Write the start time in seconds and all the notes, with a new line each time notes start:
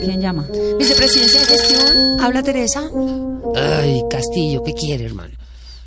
0.00 F#3
0.48 G#3
1.47 A#3
1.93 C4
2.40 C#4
2.92 C4
3.43 A#3